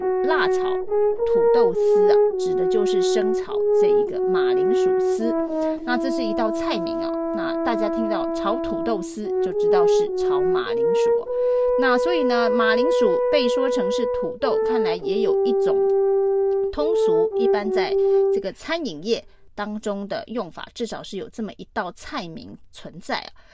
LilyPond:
\new Staff \with { instrumentName = "horn" } { \time 4/4 \tempo 4 = 104 fis'4. gis'8 ais'4 gis'4 | fis'2 gis'4 fis'4~ | fis'4 e'8 dis'8 e'2~ | e'1 |
fis'8 gis'4 fis'4 ais'4 b'8~ | b'1~ | b'4 a'4 g'2~ | g'4 a'4 g'8 fis'8 g'4 | }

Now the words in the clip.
辣炒。土豆丝啊，指的就是生炒这一个马铃薯丝。那这是一道菜名啊。那大家听到炒土豆丝，就知道是炒马铃薯。那所以呢，马铃薯被说成是土豆，看来也有一种通俗，一般在这个餐饮业。当中的用法，至少是有这么一道菜名存在啊。